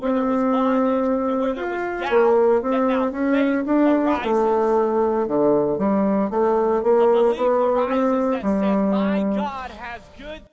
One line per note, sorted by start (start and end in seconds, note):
0.00 1.56 C4
1.56 2.09 F4
2.09 2.61 A#3
2.61 3.11 C4
3.11 3.64 C#4
3.65 4.18 D4
4.23 5.27 A3
5.27 5.78 D3
5.78 6.30 G3
6.30 6.82 A3
6.82 7.35 A#3
7.36 7.87 B3
7.87 8.39 C4
8.42 9.47 G3